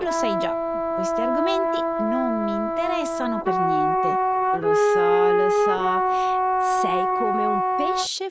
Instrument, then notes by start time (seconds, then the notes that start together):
trombone
0.00 E4
3.45 F#4
4.61 G#4
5.78 F#4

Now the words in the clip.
lo sai già, questi argomenti non mi interessano per niente. Lo so, lo so. Sei come un pesce